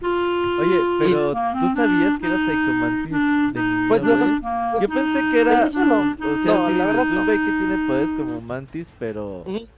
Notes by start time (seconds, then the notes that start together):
0.01 F4
1.32 A#3
1.53 C4
1.74 D4
2.19 D#4
3.09 D4
3.52 D#4
3.99 D4
4.41 A#3
4.87 D#4
5.70 D4
6.18 D#4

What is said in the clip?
Oye, pero ¿tú sabías que era Psychomantis de niño, Pues los-? Pues, Yo pensé que era... no. pues, o sea, No, sí la verdad un no. güey que tiene poderes como Mantis, pero...